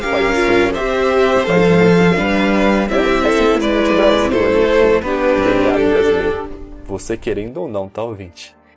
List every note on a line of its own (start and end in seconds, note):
0.00 0.75 C#4
0.00 0.34 G4
0.00 0.72 A#4
0.00 0.71 F5
0.34 0.69 F4
0.72 1.44 G4
0.72 2.14 C5
0.72 1.45 E5
0.79 1.46 C4
1.44 2.17 F3
1.44 2.15 A4
1.44 2.88 F5
2.15 2.89 G3
2.15 2.86 D4
2.15 2.89 B4
2.88 3.59 C4
2.88 5.03 E4
2.88 3.24 G4
2.88 3.60 E5
3.24 3.59 A4
3.59 4.31 G#3
3.59 4.31 B4
3.59 4.30 D5
4.30 5.02 A3
4.30 5.02 A4
4.30 5.01 C5
5.01 5.37 B3
5.01 6.46 D4
5.01 6.48 G4
5.01 5.73 B4
5.38 5.73 C4
5.75 6.46 D4
5.75 6.46 A4